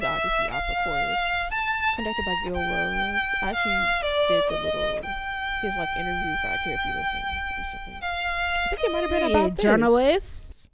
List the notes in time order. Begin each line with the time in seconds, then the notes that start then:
0.00 E5
0.51 F5
1.50 A5
1.97 A#5
2.54 G5
3.52 F5
4.02 D5
4.49 D#5
5.02 G5
8.00 F5
8.77 D#5